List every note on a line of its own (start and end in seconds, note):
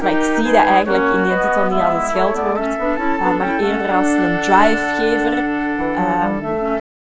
0.00 0.43 D#4
0.00 0.86 D#4
0.00 0.43 G4
0.00 0.43 A#4
0.43 0.86 G#3
0.43 0.85 G#4
0.43 0.84 B4
0.84 1.27 A#3
0.84 1.28 C#4
0.84 1.70 F#4
0.84 1.26 C#5
1.27 1.70 B3
1.27 2.13 B3
1.27 1.70 D#5
1.70 2.12 G#3
1.70 2.55 E4
1.70 2.15 E5
2.12 2.76 A3
2.12 2.34 A3
2.12 2.36 C#5
2.34 2.55 B3
2.34 2.56 D5
2.55 2.78 C#4
2.55 6.80 A4
2.55 2.96 E5
2.78 2.97 B3
2.78 2.97 D4
2.96 3.18 C#4
2.96 3.19 E4
2.96 3.38 A5
3.20 3.38 B3
3.20 3.41 D4
3.38 3.60 C#4
3.38 3.61 G5
3.45 3.61 E4
3.60 3.82 A3
3.60 3.83 C#4
3.60 6.38 F#5
3.83 6.58 D4
3.83 4.70 D4
4.70 5.77 D3
5.77 5.96 E3
5.96 6.18 F#3
6.21 6.42 G3
6.40 6.80 A3
6.40 6.80 E5
6.58 6.80 C#4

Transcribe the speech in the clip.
Maar ik zie dat eigenlijk in die titel niet als een scheldwoord. Uh, maar eerder als een drivegever. Um,